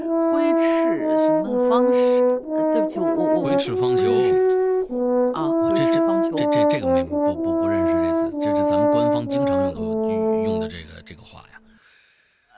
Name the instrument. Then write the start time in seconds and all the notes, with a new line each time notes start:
horn
0.00 E4
0.97 D#4
1.45 B3
2.43 D#4
2.94 E4
3.15 D#4
3.39 C#4
3.65 F#4
4.89 B3
5.35 E4
6.32 D4
6.80 C4
7.10 D4
7.34 E4
8.31 D4
9.24 C#4
9.74 A3